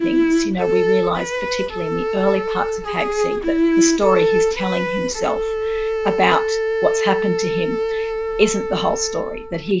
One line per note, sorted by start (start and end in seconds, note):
0.00 0.55 E4
0.58 1.15 A4
1.15 1.69 B4
1.69 2.84 A4
2.84 3.41 G#4
3.43 4.00 E4
4.02 4.55 A4
4.55 5.12 B4
5.14 9.71 A4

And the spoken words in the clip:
things. You know, we realize, particularly in the early parts of Hagseed, that the story he's telling himself about what's happened to him isn't the whole story, that he